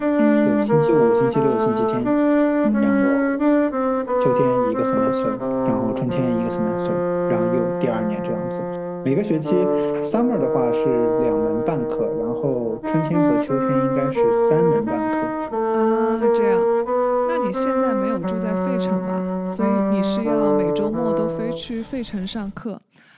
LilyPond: \new Staff \with { instrumentName = "bassoon" } { \time 4/4 \tempo 4 = 89 d'4 ais4 a4 d'4 | cis'4 d'8 c'8 b4 c'4 | c4 f2.~ | f2 d4 dis4~ |
dis2. dis'8 d'8 | c'4 ais4 dis'4 a4 | ais4 b4 c'4 fis4~ | fis4 g4 d4 e4 | }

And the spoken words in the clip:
嗯，就星期五、星期六、星期天，嗯，然后 秋天一个 semester，然后春天一个 semester，然后又第二年这样子。每个学期 summer 的话是两门半课，然后春天和秋天应该是三门半课。啊，这样。那你现在没有住在费城嘛？所以你是要每周末都飞去费城上课。